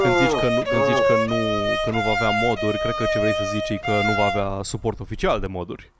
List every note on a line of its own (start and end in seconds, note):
0.00 0.32 F5
0.32 0.64 D#5
0.65 1.28 C#5
1.28 1.91 D#5
1.93 2.56 F5
2.56 3.82 D#5
3.82 4.46 F5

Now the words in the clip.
Când zici, că nu, când Bu. zici că, nu, că nu va avea moduri, cred că ce vrei să zici e că nu va avea suport oficial de moduri.